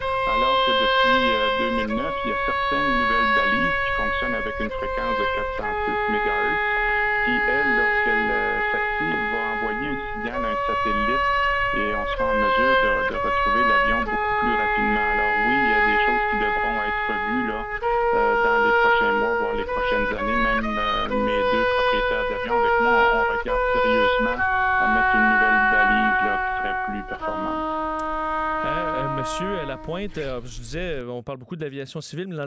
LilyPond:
\new Staff \with { instrumentName = "oboe" } { \time 4/4 \tempo 4 = 64 c''2 cis''2~ | cis''4 c''4 gis'2~ | gis'2. cis''4~ | cis''4 c''4 cis''4 gis'4~ |
gis'2. ais'4~ | ais'4 b'8 cis''8 dis''8 b'4. | ais'4 b'4 fis'2~ | fis'4 dis'2. | }